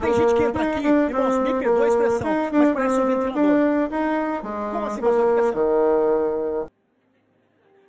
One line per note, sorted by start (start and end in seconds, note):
0.00 0.53 A#3
0.53 0.81 D#4
0.83 1.10 D4
1.12 1.63 C4
1.63 2.19 A#3
2.23 2.51 D#4
2.52 2.76 D4
2.76 3.31 C4
3.34 3.90 D4
3.90 4.42 D#4
4.42 4.98 G#3
5.00 5.53 A#3
5.53 6.64 D#3